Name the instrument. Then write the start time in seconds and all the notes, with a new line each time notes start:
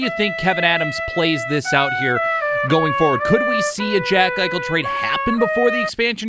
trumpet
0.01 E5
1.64 F#5
2.15 E5
2.41 D5
2.68 C#5
3.19 D5
3.78 B4
4.82 C#5
5.37 D#5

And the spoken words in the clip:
you think Kevyn Adams plays this out here going forward? Could we see a Jack Eichel trade happen before the expansion